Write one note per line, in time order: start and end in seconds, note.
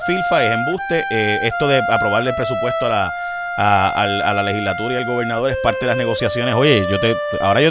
0.00 0.75 F5
0.76 1.50 G5
1.50 2.24 F5
2.24 2.98 E5
2.98 5.42 F5
5.44 6.18 C5
6.18 7.68 D5